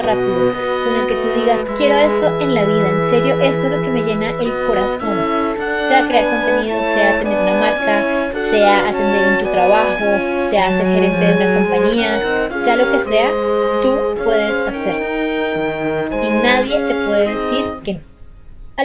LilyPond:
<<
  \new Staff \with { instrumentName = "oboe" } { \time 4/4 \tempo 4 = 108 dis''2. e''4~ | e''1 | dis''4 e''4 fis''4 gis''4 | a''4 gis''2 fis''8 f''8 |
a''4 gis''2 a''8 gis''8~ | gis''4. fis''4 f''4 dis''8~ | dis''4. f''4 g''4.~ | g''4 gis''4 f''4 dis''4 | }
  \new Staff \with { instrumentName = "horn" } { \time 4/4 fis'4 b'2.~ | b'1~ | b'4 a'2 b'4 | cis''4 d''4 cis''4 a'8 b'8 |
cis''4 d''4 cis''2~ | cis''4 c''8 ais'4 gis'8 ais'8 c''8~ | c''4. cis''8 c''8 ais'4.~ | ais'4 c''4 gis'2 | }
  \new Staff \with { instrumentName = "horn" } { \time 4/4 b4 fis'2 gis'4~ | gis'1 | fis'4 e'4 d'2 | e'4 d'4 e'4 fis'4~ |
fis'2 f'4 fis'4 | gis'4. cis'8 dis'8 f'8 g'8 gis'8~ | gis'2~ gis'8 dis'4.~ | dis'2 cis'4 dis'4 | }
  \new Staff \with { instrumentName = "cello" } { \time 4/4 b,4 b4 a4 gis4 | e1 | b4 cis'4 d'4 b4 | a4 b4 cis'4 d'4 |
cis'4 b4 cis'4 fis4 | f8 fis8 gis8 ais8 c'8 cis'4 gis8~ | gis4. cis'4. dis'4 | dis4 gis4 cis'4 c'4 | }
>>